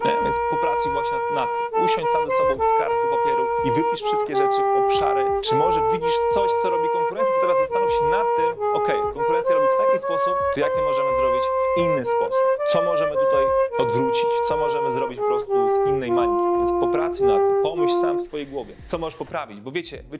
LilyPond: \new Staff \with { instrumentName = "saxophone" } { \time 4/4 \tempo 4 = 105 ais'2. a'8 ais'8 | c''8 a'8 ais'2 gis'8 g'8~ | g'4. a'4 ais'4.~ | ais'8 c''4 ais'4. gis'4 |
ais'8 c''4 cis''4 c''4.~ | c''4 ais'8 c''8 d''4 c''4 | ais'2~ ais'8 gis'8 g'4 | f'2 g'4 f'4 | }